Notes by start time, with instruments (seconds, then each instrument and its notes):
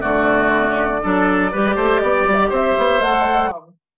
0.00 bassoon D3, clarinet A3, oboe F#4, flute D5
1.02 bassoon F#3, clarinet D4, oboe A4
1.51 bassoon G3, clarinet G4, oboe B4
1.75 bassoon A3, oboe C5
2.02 bassoon B3, oboe D5
2.25 bassoon G3
2.49 bassoon C4, oboe C5, flute E5
2.77 bassoon B3
3.00 bassoon A3, clarinet A4, flute F#5